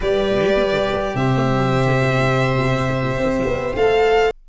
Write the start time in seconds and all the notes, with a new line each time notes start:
0.00 G3 G4 B4 D5
1.15 C3 C5 E5
3.16 C4
3.45 B3
3.74 A3 A4 F5